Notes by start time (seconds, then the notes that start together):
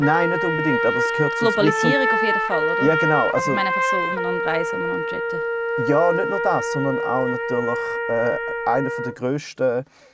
0.01 A#4
1.66 A4
2.50 A#4
3.34 C5
4.16 A#4